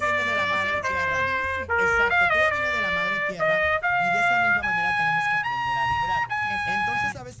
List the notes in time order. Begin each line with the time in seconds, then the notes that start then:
0.00 D5
0.83 C5
1.68 A#4
2.10 F5
2.30 D#5
2.51 D5
3.39 D#5
3.82 F5
4.62 G#5
5.43 A#5
6.29 G#5